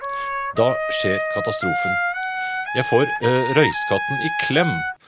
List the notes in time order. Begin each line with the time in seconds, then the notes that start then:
0.00 C#5
0.55 D#5
1.60 F5
2.14 F#5
2.65 G#5
3.21 A#5
3.72 G#5
4.53 F#5